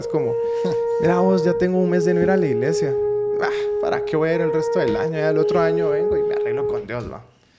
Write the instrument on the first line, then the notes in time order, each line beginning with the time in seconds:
horn
0.00 A#4
1.72 G#4
4.28 A#4
5.12 G#4